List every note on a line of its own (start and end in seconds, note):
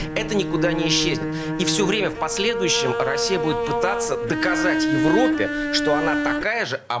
0.00 2.14 D#3
2.14 4.28 A#3
4.28 5.33 D#4
5.33 6.40 D4